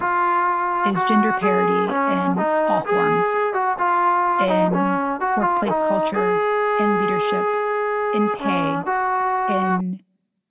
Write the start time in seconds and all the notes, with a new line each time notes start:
0.00 F4
0.95 F#4
1.42 G#4
1.89 C#4
2.37 D#4
2.85 G#4
3.53 F#4
3.78 F4
4.48 D#4
4.73 C#4
5.20 F#4
5.41 F4
5.69 D#4
6.14 G#4
8.38 C#4
8.86 F#4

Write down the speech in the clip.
is gender parity in all forms in workplace culture, in leadership, in pay, in